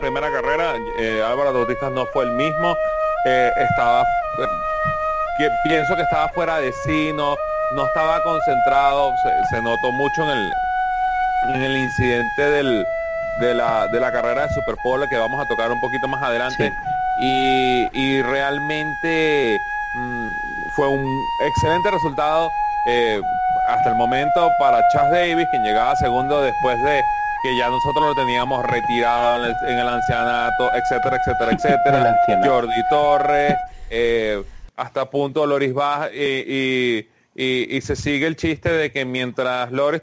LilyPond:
\new Staff \with { instrumentName = "flute" } { \time 4/4 \tempo 4 = 57 ais'4 cis''4 dis''4 f''4 | dis''4 f''4 cis''4 dis''4 | f''8 fis''8 gis''4 fis''4 gis''4 | e''2 gis''2 |
fis''4 gis''2. | ais''4 gis''4 fis''4 f''4 | fis''4 gis''4 ais''4 gis''4 | fis''2 f''4 fis''4 | }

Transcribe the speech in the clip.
primera carrera Álvaro Bautista no fue el mismo. estaba que pienso que estaba fuera de sí, no, no estaba concentrado, se, se notó mucho en el, en el incidente del, de, la, de la carrera de Superpole que vamos a tocar un poquito más adelante. Y, y realmente mm, fue un excelente resultado eh, hasta el momento para Chas Davis, quien llegaba segundo después de que ya nosotros lo teníamos retirado en el, en el ancianato, etcétera, etcétera, etcétera. Jordi Torres, eh, hasta punto Loris Baj y, y- y- se sigue el chiste de que mientras Loris